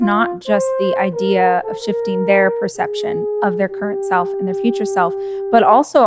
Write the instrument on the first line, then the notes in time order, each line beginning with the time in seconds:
horn
0.00 F4
0.45 C5
1.12 A#4
1.62 A4
1.80 A#4
2.75 G#4
3.67 G4